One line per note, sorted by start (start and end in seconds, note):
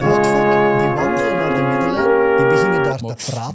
0.00 0.96 C#3
0.00 0.96 G#3
0.00 1.94 F4
0.00 0.97 C#5
0.96 2.93 C#4
0.96 1.47 C#4
0.96 1.95 G#4
1.47 1.96 C4
1.94 2.93 A#3
1.94 2.92 G4
1.94 2.93 A#4